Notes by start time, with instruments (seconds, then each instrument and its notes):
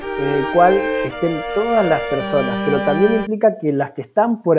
0.00 cello D#4, viola G4, violin A#4 G5
0.53 viola A4, violin C5
1.09 cello A#3, viola A#4, violin D5 F5
2.18 cello G3, violin G5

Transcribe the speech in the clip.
en el cual estén todas las personas, pero también implica que las que están por